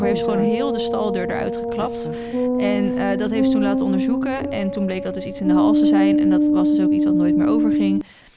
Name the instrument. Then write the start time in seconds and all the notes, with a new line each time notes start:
tuba
0.00 A#3
2.31 B3
3.34 C4
4.40 C#4
5.43 D4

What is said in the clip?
Oh, heeft ze gewoon heel de staldeur eruit geklapt. Heftig. En uh, dat heeft ze toen laten onderzoeken. En toen bleek dat dus iets in de hals te zijn. En dat was dus ook iets wat nooit meer overging.